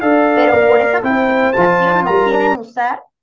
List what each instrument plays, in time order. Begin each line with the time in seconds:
0.00 tuba D4, trombone A4, horn D5, trumpet F5
0.52 tuba A#3, trombone A#4
1.02 tuba C4, trombone E4, horn C5, trumpet G5
1.52 tuba F3, trombone F4, trumpet A5
2.05 tuba G3, horn A#4, trumpet A#5
2.31 trombone D4